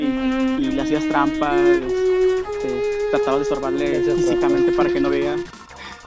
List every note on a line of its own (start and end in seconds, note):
0.00 0.61 C4
0.61 1.50 D#4
1.50 1.80 F4
1.82 2.43 F#4
2.44 3.64 G#4
3.64 5.46 F4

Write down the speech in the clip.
y, y le hacías trampa, este, tratabas de estorbarle físicamente para que no vea.